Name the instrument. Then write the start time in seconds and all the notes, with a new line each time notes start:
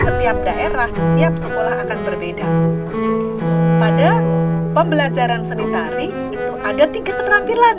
double bass
0.02 B3
0.49 G#3
0.96 E3
1.48 B3
1.94 G#3
2.41 E3
2.92 A3
3.39 E3
5.61 A3
5.85 B3
6.09 C4
6.34 B3
6.57 C4
7.07 B3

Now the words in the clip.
setiap daerah, setiap sekolah akan berbeda. Pada pembelajaran seni tari itu ada tiga keterampilan